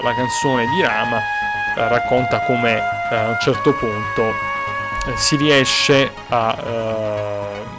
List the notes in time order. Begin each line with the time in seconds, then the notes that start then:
0.00 A#5
0.88 G#5
1.77 F5
3.51 C#5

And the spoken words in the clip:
la canzone di Rama racconta come a un certo punto si riesce a,